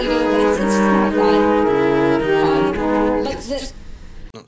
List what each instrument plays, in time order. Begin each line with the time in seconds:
0.00 cello A#3 G#4, saxophone D#4, flute B4
0.29 cello G#3
0.57 cello G3 D#4, saxophone A#4, flute C#5
1.11 cello G#3, saxophone G#4, flute B4
1.62 cello C#3 E4, flute A#4
2.20 cello D#3 D#4, saxophone G4
2.47 cello C#4
2.73 cello G#3 B3, saxophone D#4, flute G#4